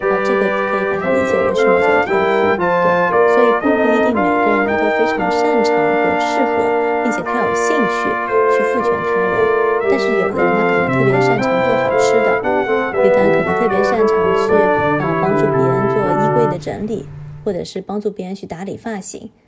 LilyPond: <<
  \new Staff \with { instrumentName = "trumpet" } { \time 4/4 \tempo 4 = 116 d''2 e''4 f''4 | g''4 a''4 d''4 dis''4 | f''4 g''4 f''2~ | f''2 d''2 |
c''4 d''2 e''4 | f''4 e''8 f''8 g''4 f''4 | fis''4 e''4. d''8 cis''4 | d''4 cis''8 b'8 a'2 | }
  \new Staff \with { instrumentName = "horn" } { \time 4/4 b'2 c''2 | ais'4 c''4 ais'4 a'4 | ais'1~ | ais'1 |
c''4 ais'2. | a'4 g'4 c''2 | g'8 a'8 b'8 g'8 a'8 b'8 a'4~ | a'4 g'2 fis'4 | }
  \new Staff \with { instrumentName = "trombone" } { \time 4/4 g'2. c'8 d'8 | e'4 f'2 dis'4 | f'4 dis'4 d'2~ | d'2 f'2~ |
f'2. g'4 | c'4. d'8 e'2 | d'8 c'8 b4 fis'4 e'4 | d'4 e'2 d'4 | }
  \new Staff \with { instrumentName = "tuba" } { \time 4/4 g2 c'8 ais8 a4 | g4 f4 ais4 c'4 | d'4 dis'4 ais2~ | ais1 |
a4 ais4 a4 g4 | f4 c4 c'8 b8 a4 | b8 a8 g8 e8 fis8 g8 a8 g8 | fis8 d8 e8 d8 c4 d4 | }
>>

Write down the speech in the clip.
啊，这个可以把它理解为是某种天赋，对，所以并不一定每个人他都非常擅长和适合，并且他有兴趣去赋权他人。但是有的人他可能特别擅长做好吃的，有的人可能特别擅长去呃帮助别人做衣柜的整理，或者是帮助别人去打理发型，